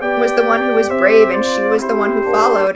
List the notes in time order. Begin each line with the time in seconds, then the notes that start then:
0.00 B3 G4 D5 G5
0.89 C4 C5 E5
1.33 F4 D5
1.79 E4 G4 C5
2.23 A#3 D4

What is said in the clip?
was the one who was brave and she was the one who followed.